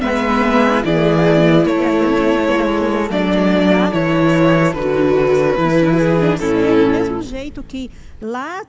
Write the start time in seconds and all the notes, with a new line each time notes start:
0.00 G#3 B3 B4 E5
0.83 E3 E4 G#4 D5
1.65 A3 A4 C#5
2.48 G#3
3.09 F#3 D4 D5
3.91 E3 E4 C#5
4.73 D3 F#4 B4
5.57 E3 E4
5.98 G#4
6.20 D4
6.39 A2 C#4 E4 A4